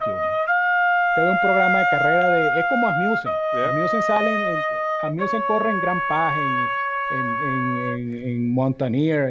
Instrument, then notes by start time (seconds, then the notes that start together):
trumpet
0.00 D#5
0.46 F5
3.25 D#5
5.18 C#5